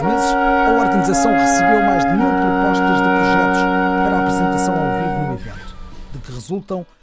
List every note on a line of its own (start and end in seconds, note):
0.00 1.07 C#4
0.00 5.38 C#4
0.00 1.08 A#4
0.00 1.10 F#5
1.09 2.16 C#3
1.09 2.18 G#4
1.09 2.15 F5
2.15 5.39 F#3
2.15 5.40 A#4
2.15 5.36 F#5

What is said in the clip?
meses, a organização recebeu mais de mil propostas de projetos para a apresentação ao vivo no evento, de que resultam